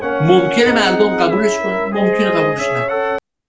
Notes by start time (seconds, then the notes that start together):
0.00 A#3 C#4 C#5 F#5
0.65 C4 D#4 G#4
1.29 C#4 E4 E5
1.60 A#4
1.92 G#3 G#4 C5 D#5
2.57 C#4 C#5 E5
2.88 A4 F#5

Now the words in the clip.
ممکنه مردم قبولش کنن ممکنه قبولش نکنن.